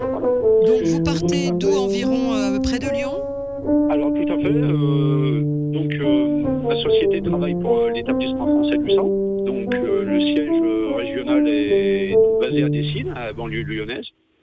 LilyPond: \new Staff \with { instrumentName = "tuba" } { \time 4/4 \tempo 4 = 149 c'8 b8 a4 e4 f4 | g4 c'2 cis'4~ | cis'4 d'2 d4~ | d2. d'4 |
c'8 ais8 a8 g8 f4 ais4 | c'4 d'4 g2 | b8 g8 d'4 e'4 cis'4 | d'4 g4 a4 d4 | }